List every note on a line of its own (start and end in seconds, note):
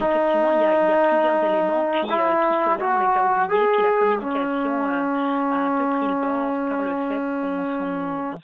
0.00 2.07 D#4
2.09 2.79 E4
2.79 3.49 F#4
3.49 4.19 G#4
4.20 8.37 C#4